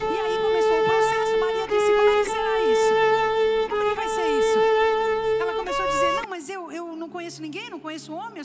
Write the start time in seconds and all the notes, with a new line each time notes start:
0.00 A4
1.69 G#4
2.27 A4
3.69 G#4
3.96 A4
5.66 C#5